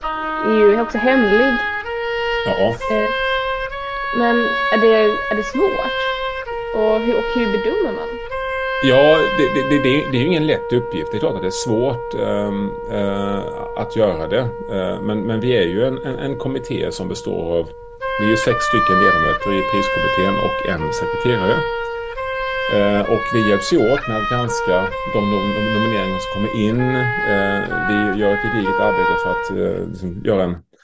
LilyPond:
\new Staff \with { instrumentName = "oboe" } { \time 4/4 \tempo 4 = 65 dis'4 gis'4 ais'4 c''4 | cis''2 c''4 ais'4~ | ais'4 c''2 ais'4~ | ais'1~ |
ais'2.~ ais'8 c''8 | d''4 c''4. ais'4. | c''4 cis''8. f''16 dis''8 ais'8 c''4~ | c''4 gis'4 fis'8 gis'8 ais'4 | }